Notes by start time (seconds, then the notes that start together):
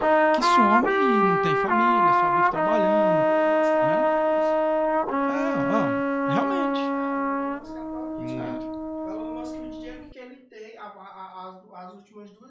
0.01 D#4
0.41 F4
0.85 G4
1.69 F4
2.54 D#4
5.09 C#4
7.62 D#4